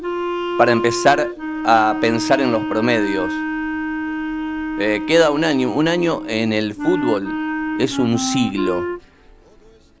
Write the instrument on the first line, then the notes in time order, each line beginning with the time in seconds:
clarinet
0.00 F4
1.36 D#4
6.76 D4
7.20 D#4
7.87 C#4
8.08 C4
8.53 F4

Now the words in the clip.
para empezar a pensar en los promedios. Eh, queda un año. Un año en el fútbol es un siglo.